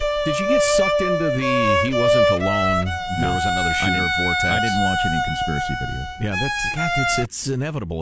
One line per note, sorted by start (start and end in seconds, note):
0.00 1.40 D5
1.40 1.88 C#5
1.92 2.39 D5
2.40 2.85 E5
2.85 6.30 F#5
6.31 6.76 G#5
6.76 7.24 F5